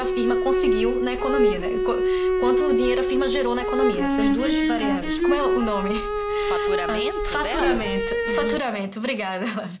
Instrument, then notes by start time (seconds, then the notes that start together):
viola
0.00 F#4
1.18 G#4
1.60 F#4
3.59 G#4
3.98 C#4
4.38 D#4
4.80 C#4
5.03 D#4
5.19 F4
5.39 F#4
5.59 G#4
7.58 F4
7.82 A#4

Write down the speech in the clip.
a firma conseguiu na economia, né? Quanto dinheiro a firma gerou na economia. Essas duas variáveis. Como é o nome? Faturamento? Ah, faturamento. Uhum. Faturamento, obrigada.